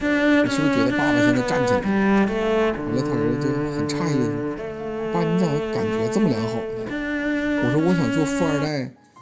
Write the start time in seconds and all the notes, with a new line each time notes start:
0.00 D4
0.46 C#4
0.90 D4
1.37 B3
1.84 G3
2.28 A3
2.76 D3
4.57 A3
6.89 D4
7.78 C#4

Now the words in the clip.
你是不是觉得爸爸现在站起来了？”完了，他儿子就很诧异说：“爸，你咋感觉这么良好呢？”我说：“我想做富二代，